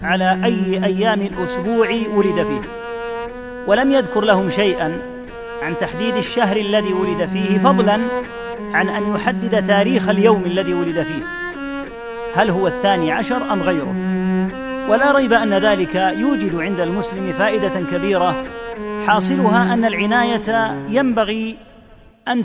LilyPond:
\new Staff \with { instrumentName = "cello" } { \time 4/4 \tempo 4 = 91 fis2 b8 ais8 gis4 | ais4 b2. | ais4 b8 ais8 gis4 fis4 | b8 ais8 gis4 fis2 |
cis'8 dis'8 f'8 cis'8 ais4 b4 | cis'4 fis4 c'4 cis'4 | dis'4 ais4 c'4 cis'8 c'8 | ais8 gis8 fis4 gis4 cis4 | }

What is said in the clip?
على أي أيام الأسبوع ولد فيه. ولم يذكر لهم شيئا عن تحديد الشهر الذي ولد فيه فضلا عن أن يحدد تاريخ اليوم الذي ولد فيه. هل هو الثاني عشر أم غيره؟ ولا ريب أن ذلك يوجد عند المسلم فائدة كبيرة. حاصلها أن العناية ينبغي أن